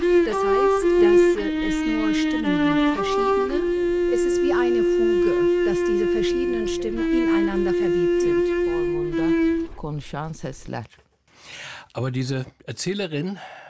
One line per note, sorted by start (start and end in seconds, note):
0.00 0.27 F4
0.31 0.81 G4
0.81 1.35 F4
1.38 2.43 D#4
2.43 2.95 D4
2.95 3.49 G4
3.49 6.97 F4
6.97 7.50 E4
7.52 9.11 F4
9.11 9.65 E4